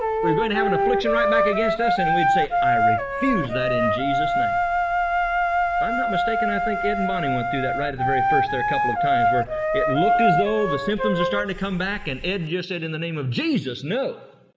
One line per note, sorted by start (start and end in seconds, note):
0.00 0.50 A4
0.53 1.02 G4
1.03 1.52 D5
1.52 1.76 E5
1.77 1.96 F5
1.96 2.46 G5
2.50 2.97 F5
2.97 3.47 C#5
3.48 3.98 D#5
3.98 7.94 F5
7.97 8.45 G5
8.45 8.95 G#5
8.95 9.44 F5
9.47 9.94 D#5
9.94 10.44 F5
10.44 10.93 C#5
10.98 11.47 C5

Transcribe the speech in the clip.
we were going to have an affliction right back against us, and we'd say, I refuse that in Jesus' name. If I'm not mistaken, I think Ed and Bonnie went through that right at the very first there a couple of times where it looked as though the symptoms are starting to come back and Ed just said in the name of Jesus, no.